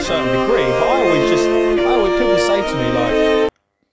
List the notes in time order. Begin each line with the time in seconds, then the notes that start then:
0.00 G4 C5 D#5
0.07 C4
0.49 A#3
0.90 A3 F4
1.76 A#3 A#4 D5
2.61 C4 D#4 D#5
3.10 A4